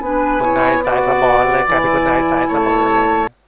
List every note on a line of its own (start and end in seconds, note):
0.00 1.64 B3
0.00 0.41 D4
0.00 0.42 B4
0.00 0.82 G#5
0.41 0.82 E4
0.41 0.83 C#5
0.83 1.67 F#4
0.83 2.48 D5
0.83 1.66 F#5
1.66 2.48 E3
1.66 3.27 E4
1.66 2.49 G#5
2.48 3.27 A3
2.48 3.27 C#5
2.48 3.27 A5